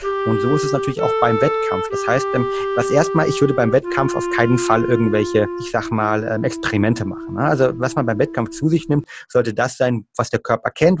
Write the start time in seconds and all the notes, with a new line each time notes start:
0.02 G4
0.96 A4
1.89 G4
3.82 F4
5.72 E4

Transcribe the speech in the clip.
Und so ist es natürlich auch beim Wettkampf. Das heißt, ähm, was erstmal, ich würde beim Wettkampf auf keinen Fall irgendwelche, ich sag mal, ähm, Experimente machen. Ne? Also was man beim Wettkampf zu sich nimmt, sollte das sein, was der Körper kennt,